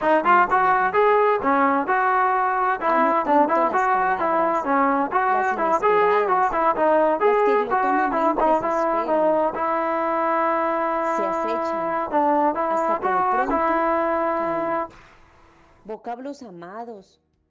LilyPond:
\new Staff \with { instrumentName = "trombone" } { \time 4/4 \tempo 4 = 129 dis'8 f'8 fis'4 gis'4 cis'4 | fis'2 e'4 d'8 e'8 | fis'4 e'4 cis'4 fis'4 | e'8 gis'4 fis'8 e'8 dis'4 gis'8~ |
gis'8 fis'4 e'8 dis'8 e'4 dis'8~ | dis'8 e'2.~ e'8~ | e'2 d'4 e'4 | fis'4 e'2. | }